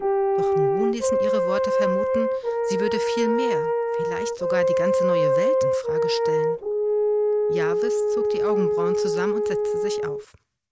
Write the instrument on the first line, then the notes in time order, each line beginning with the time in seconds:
horn
0.00 G4
1.00 C5
2.43 A#4
4.39 C5
5.84 A#4
6.61 G#4